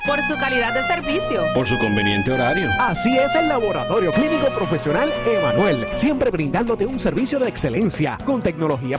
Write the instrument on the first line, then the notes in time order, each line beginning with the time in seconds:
violin
0.00 G#5
0.34 G5
0.66 F5
1.02 D#5
1.62 G#5
2.29 G5
2.94 F5
3.59 D#5
4.88 D5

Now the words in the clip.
Por su calidad de servicio. Por su conveniente horario. Así es el Laboratorio Clínico Profesional Emanuel, siempre brindándote un servicio de excelencia, con tecnología